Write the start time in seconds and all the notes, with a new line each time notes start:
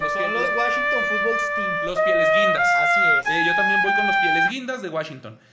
0.00 D5
1.95 D#5
2.57 F5
3.24 G#5
3.85 G5